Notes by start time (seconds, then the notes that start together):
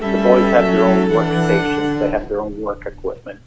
0.00 G3 C#4 A4 E5
0.57 F#3
1.08 E3 D4 F#5
1.65 D3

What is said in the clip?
The boys had their own workstations. They had their own work equipment.